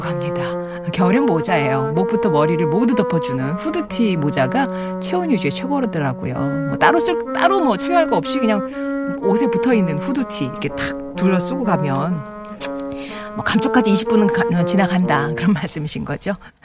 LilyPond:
\new Staff \with { instrumentName = "bassoon" } { \time 4/4 \tempo 4 = 124 f2 ais4 a4 | ais2 b4 gis4 | fis1~ | fis4 cis'4 ais4 c'4 |
cis'4 c'4 cis'4 ais4 | fis4 gis4 cis4 f4 | fis4 gis4 cis4 gis4 | a4 ais4 f4 ais,4 | }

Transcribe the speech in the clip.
갑니다. 겨울엔 모자예요. 목부터 머리를 모두 덮어주는 후드티 모자가 체온 유지에 최고더라고요. 뭐 따로 쓸, 따로 뭐 착용할 거 없이 그냥 옷에 붙어 있는 후드티 이렇게 탁 둘러 쓰고 가면 뭐 감쪽까지 20분은 지나간다 그런 말씀이신 거죠.